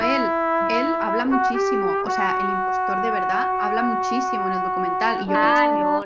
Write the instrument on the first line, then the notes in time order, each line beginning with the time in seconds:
trombone
0.00 E4
1.31 F#4
1.53 G4
2.07 F#4
5.27 D4